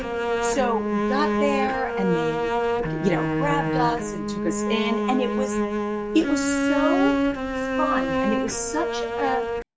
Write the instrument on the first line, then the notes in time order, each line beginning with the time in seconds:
cello
0.00 A#3
0.56 G#3
1.70 A#3
2.84 D#3
3.98 G#3
6.23 C#4
7.34 C4
8.50 A#3